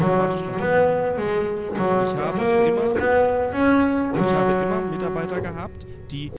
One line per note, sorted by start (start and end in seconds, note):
0.00 0.59 F#3
0.59 1.17 B3
1.17 1.77 G#3
1.78 2.37 F#3
2.37 2.96 A#3
2.98 3.52 B3
3.52 4.12 C#4
4.17 5.36 F#3